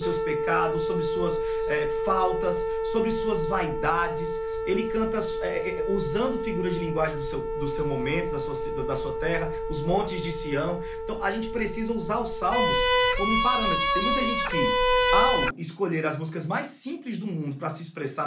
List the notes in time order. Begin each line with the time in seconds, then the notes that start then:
0.01 A4
12.50 B4
13.15 C#5
14.51 B4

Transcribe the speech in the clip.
seus pecados, sobre suas eh, faltas, sobre suas vaidades. Ele canta eh, eh, usando figuras de linguagem do seu, do seu momento, da sua, da sua terra, os montes de Sião. Então a gente precisa usar os salmos como um parâmetro. Tem muita gente que, ao escolher as músicas mais simples do mundo para se expressar